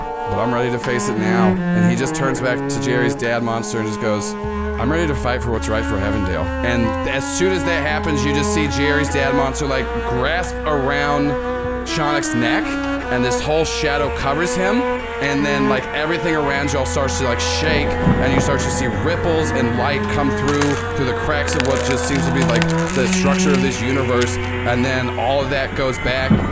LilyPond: \new Staff \with { instrumentName = "cello" } { \time 4/4 \tempo 4 = 76 ais4 gis8 fis8 f8 dis8 cis4 | gis2. cis'4 | c'4 cis'4 gis4 cis'8 b8 | ais4 b2 e'8 dis'8 |
cis'8 b8 ais4 b4 ais8 gis8 | ais4 b2. | ais4 gis4 ais4 b4 | e4 fis4 b,2 | }